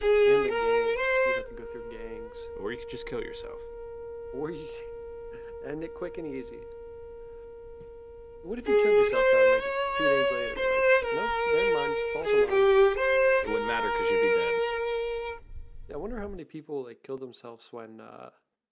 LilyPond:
\new Staff \with { instrumentName = "violin" } { \time 4/4 \tempo 4 = 125 gis'4 ais'4 c''4 ais'4~ | ais'1~ | ais'1~ | ais'1~ |
ais'2 gis'4 c''4 | cis''2 c''4 ais'4~ | ais'4. gis'8 g'4 c''4 | ais'1 | }